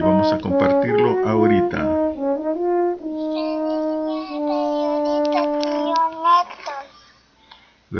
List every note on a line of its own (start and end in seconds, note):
0.00 0.42 D#4
0.47 0.87 C#4
0.87 1.07 G#4
1.07 1.28 F#4
1.30 1.73 F4
1.74 2.15 D#4
2.15 2.36 C#4
2.36 2.54 D#4
2.54 2.97 F4
3.00 4.28 D#4
4.28 5.99 D4